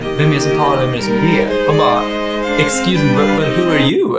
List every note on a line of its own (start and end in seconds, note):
0.00 0.98 D#3
0.00 0.99 A#3
0.00 0.96 G4
0.00 0.99 D#5
0.96 1.46 G3
0.96 2.47 D#4
0.96 1.45 A#4
0.96 1.48 A#4
1.46 2.93 G#3
1.46 1.96 G#4
1.46 1.71 C5
1.71 1.95 D5
1.95 2.93 C5
1.95 2.42 D#5
2.42 2.70 D4
2.42 2.91 F5
2.70 2.93 C4
2.93 3.41 G3
2.93 3.42 D4
2.93 3.41 B4
2.93 3.16 G5
3.16 3.39 F5
3.39 3.89 C4
3.39 3.66 D#4
3.39 3.67 G4
3.39 3.88 D#5
3.67 3.90 D#4
3.67 3.90 G#4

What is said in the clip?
vem är det som tar och vem är det som ger? Och bara Excuse me, but, but who are you?